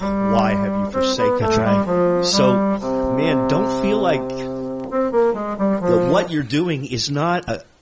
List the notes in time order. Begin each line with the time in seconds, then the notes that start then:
0.00 G3
0.92 C4
1.17 B3
1.41 A3
1.63 G3
1.85 F3
2.32 G3
2.80 C3
4.90 C4
5.11 A#3
5.33 G#3
5.58 G3
5.80 F3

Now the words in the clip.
why have you forsaken that's me?" right. Mm-hmm. So, man, don't feel like that what you're doing is not a